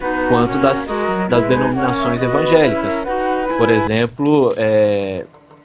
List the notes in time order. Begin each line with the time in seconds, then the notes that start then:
0.00 B3 D#4 F#4 B4
0.44 A#3 C#4 C#5
0.86 G#3 F#4 A#4 D#5
1.08 F#3
1.28 G#3 E4 B4 E5
1.52 D#4 G#5
1.72 A#3 C#4 C#5 F#5
1.99 E5
2.16 B3 F#4 B4 D#5
2.59 C#4 E4 E5
2.84 A#4
3.03 D#4 F#4 B4 F#5
3.45 E4 G#5
3.52 E4